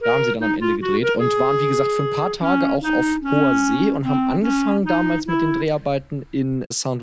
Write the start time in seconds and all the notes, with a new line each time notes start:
0.00 A#4
0.37 D#4
0.58 F4
0.79 F#4
1.00 A#4
1.17 G#4
2.38 C#4
2.81 D#4
3.20 C#4
4.01 C4
4.39 C#4
4.83 D#4
5.24 E4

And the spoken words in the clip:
Da haben sie dann am Ende gedreht und waren, wie gesagt, für ein paar Tage auch auf hoher See und haben angefangen damals mit den Dreharbeiten in St.